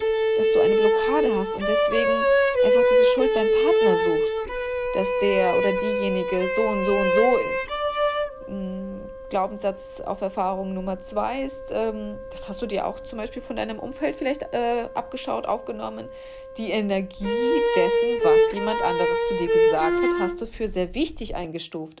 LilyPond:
\new Staff \with { instrumentName = "violin" } { \time 4/4 \tempo 4 = 94 a'2~ a'8 d''8 cis''4 | b'4 a'2 b'4~ | b'2 c''2 | d''4 c''2.~ |
c''1~ | c''1~ | c''2. ais'4~ | ais'8 a'8 ais'4. a'8 f'4 | }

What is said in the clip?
dass du eine Blockade hast und deswegen einfach diese Schuld beim Partner suchst, dass der oder diejenige so und so und so ist. Glaubenssatz auf Erfahrung Nummer zwei ist, ähm, das hast du dir auch zum Beispiel von deinem Umfeld vielleicht äh, abgeschaut, aufgenommen. Die Energie dessen, was jemand anderes zu dir gesagt hat, hast du für sehr wichtig eingestuft.